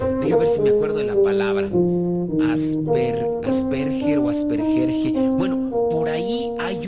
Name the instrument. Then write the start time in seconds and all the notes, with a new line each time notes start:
tuba
0.00 C4
0.31 A#3
0.57 G#3
1.12 G3
1.72 F3
2.29 D#3
2.87 A#3
3.45 C4
4.01 D4
4.58 D#4
5.14 C4
5.71 A#3